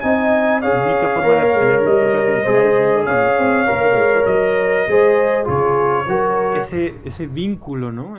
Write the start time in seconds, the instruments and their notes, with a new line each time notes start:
0.00 tuba C4, trombone D#4, horn D#5, trumpet G#5
0.61 tuba C#4, trombone G#4, horn C#5, trumpet F5
1.23 tuba A#3, trombone A#4
1.53 tuba G#3
1.84 tuba G3, trumpet D#5
2.43 tuba G#3, trombone G#4, horn C5
3.05 tuba C#4, horn C#5, trumpet F5
3.37 tuba C4
3.66 tuba A#3, trombone A#4
3.93 tuba G#3
4.25 tuba F#3, trumpet D#5
4.87 tuba G#3, trombone G#4, horn C5
5.44 tuba C#3, trombone F4, horn G#4, trumpet C#5
6.06 tuba F#3, trombone F#4, horn A#4